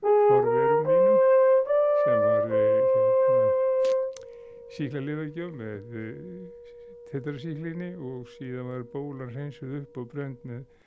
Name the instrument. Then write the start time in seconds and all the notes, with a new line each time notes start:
horn
0.02 G#4
0.43 A#4
0.85 C5
1.66 D5
2.50 C5
4.16 A#4